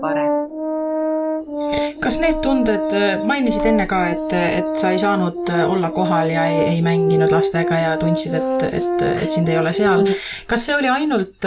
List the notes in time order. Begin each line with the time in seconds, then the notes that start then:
0.00 D4
0.48 D#4
1.46 D4
1.95 D#4
3.39 D4
3.88 D#4
5.33 F4
5.84 D#4
6.30 D4
6.81 G4
7.53 F4
7.79 D#4
8.25 C4
8.71 F4
9.19 D#4
9.43 F4
9.71 G4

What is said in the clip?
parem kas need tunded, mainisid enne ka, et, et sa ei saanud olla kohal ja ei, ei mänginud lastega ja tundsid, et, et, et sind ei ole seal. Mhm. kas see oli ainult